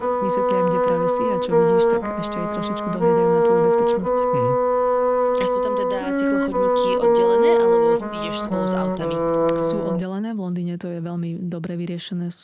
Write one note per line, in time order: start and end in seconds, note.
0.00 1.48 B3
1.50 2.00 A#3
2.00 2.99 G#3
2.99 3.99 A#3
4.02 6.00 B3
6.00 6.50 C#4
6.50 7.00 B3
7.00 7.99 A#3
7.99 8.49 G#3
8.49 8.97 F#3
8.97 9.97 E3